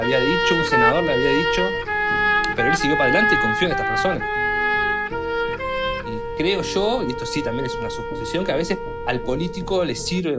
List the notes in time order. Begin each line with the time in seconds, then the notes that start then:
0.01 A#4
0.70 A4
0.92 A#4
1.86 G#4
2.57 G4
2.78 G#4
3.69 G4
4.19 G#4
5.10 A#4
5.59 C5
6.03 A#4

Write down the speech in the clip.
había dicho, un senador le había dicho, pero él siguió para adelante y confió en esta persona. Y creo yo, y esto sí también es una suposición, que a veces al político le sirve